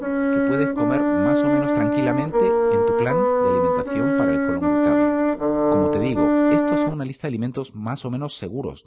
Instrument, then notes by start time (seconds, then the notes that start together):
bassoon
0.00 C#4
0.74 D4
2.32 A#3
3.07 B3
3.84 C#4
4.59 D4
5.38 D3
6.13 D4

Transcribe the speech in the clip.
que puedes comer más o menos tranquilamente en tu plan de alimentación para el colon irritable. Como te digo, estos son una lista de alimentos más o menos seguros.